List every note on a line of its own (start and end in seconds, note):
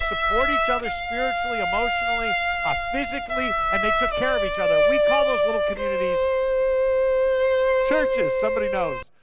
0.00 0.82 E5
0.83 3.29 F5
3.29 4.11 E5
4.11 5.75 D5
5.77 9.03 C5